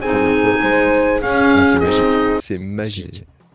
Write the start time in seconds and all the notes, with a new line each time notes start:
0.00 C4 D#4 G#4 G#5
0.61 G#3 C5
1.21 C#4 G#4 F5
1.79 C4 D#4 D#5